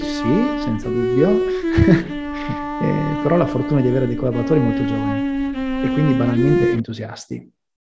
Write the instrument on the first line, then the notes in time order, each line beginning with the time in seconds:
viola
0.00 D4
0.83 F#4
1.62 E4
2.08 D4
4.31 C#4
5.53 C4
6.35 F4